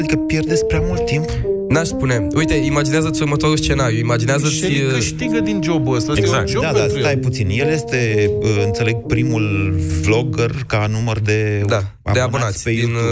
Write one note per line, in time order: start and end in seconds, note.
0.00 0.47 D#4
0.47 0.94 A3
0.94 1.41 A#3
1.42 1.90 G3
1.90 2.13 C4
2.13 2.36 D4
2.39 3.29 D#4
3.29 5.19 D#3
5.21 6.15 D#4
6.15 6.63 G3
6.67 7.12 G#3
7.12 7.59 C3
7.59 8.07 A#3
8.09 8.55 G#3
8.55 9.03 A#3
9.05 10.48 D#3